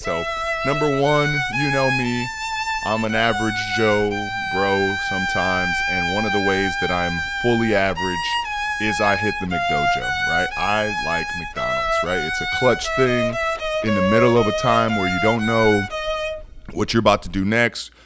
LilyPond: \new Staff \with { instrumentName = "violin" } { \time 4/4 \tempo 4 = 117 e''2 fis''4 gis''4 | a''2 fis''2 | g''1~ | g''2.~ g''8 ais''8~ |
ais''8 gis''2 f''4 fis''8~ | fis''8 gis''2 e''4 fis''8~ | fis''4 e''8 dis''8 e''8 dis''8 cis''4 | dis''4 f''4 fis''4 dis''4 | }